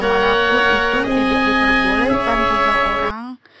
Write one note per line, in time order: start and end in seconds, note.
0.00 1.04 A#3
0.00 1.03 A#4
0.00 1.02 C#5
0.00 1.05 F#5
1.02 2.09 C4
1.02 3.10 G#4
1.02 2.06 D#5
1.09 2.09 G#5
2.09 3.11 C#4
2.09 3.11 C#5
2.09 3.11 E5